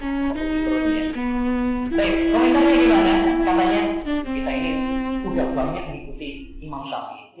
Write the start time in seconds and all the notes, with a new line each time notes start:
0.00 C#4
0.35 D#4
1.14 B3
1.91 E4
4.05 D4
4.24 C4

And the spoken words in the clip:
kok lucu terus ini ya. Baik, komentarnya gimana? Katanya kita ini udah banyak mengikuti Imam Syafi'i.